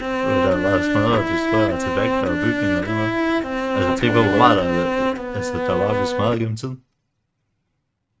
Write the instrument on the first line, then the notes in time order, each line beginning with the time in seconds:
cello
0.00 C4
0.52 D4
1.16 E4
1.70 C4
2.26 D4
2.86 E4
3.42 C4
4.01 D4
4.59 C4
5.16 B3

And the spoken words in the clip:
hvor der var smadret og destrueret artefakter og bygninger og sådan noget. Altså, tænk på, det hvor meget der, er altså, der var blevet smadret gennem tiden.